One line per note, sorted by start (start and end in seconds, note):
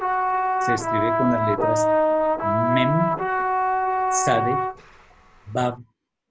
0.00 0.79 F#4
0.80 1.59 E4
1.60 2.38 D#4
2.38 3.17 E4
3.18 4.76 F#4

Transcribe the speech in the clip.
se escribe con las letras mem, sade, bab